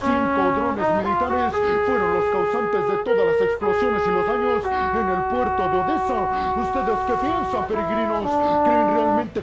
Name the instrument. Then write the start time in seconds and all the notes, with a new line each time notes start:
trombone
0.01 C#4
0.78 D#4
1.04 F4
1.29 F#4
1.52 G#4
3.06 A#4
3.61 G#4
4.63 F#4
7.72 E4
8.22 D4